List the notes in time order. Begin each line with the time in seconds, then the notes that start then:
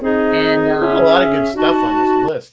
0.00 C4 D#4 G#4 D#5
0.77 C#4 E5
1.53 D#4 F#4 A5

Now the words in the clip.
and There's a um, lot of good stuff on this list.